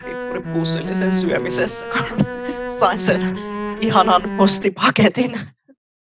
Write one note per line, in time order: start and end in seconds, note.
0.01 0.43 B3
0.43 0.84 E3
0.84 1.26 F#3
1.26 1.67 B2
1.67 2.09 A#3
2.09 2.93 B3
2.94 3.35 F#3
3.35 3.77 G#3
3.77 4.19 A3
4.19 4.61 G3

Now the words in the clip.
pippuripussillisen syömisessä, kun sain sen ihanan postipaketin.